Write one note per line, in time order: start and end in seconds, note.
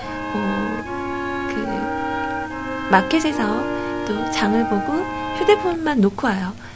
0.00 0.84 G#3
0.00 0.84 D#4
0.00 0.82 C5
0.00 1.65 G#5
0.84 2.48 C#4
0.84 1.65 F4
0.84 1.66 C#5
1.65 3.30 D#4
1.65 2.48 A#4
1.65 2.47 G5
2.48 3.30 C4
2.48 3.28 C5
2.48 4.12 G#5
3.28 4.10 D4
3.28 4.11 F4
3.28 4.91 A#4
4.10 4.93 D#4
4.10 5.75 D#4
4.10 4.95 G5
4.91 5.75 G#3
4.91 5.73 C5
4.91 5.75 G#5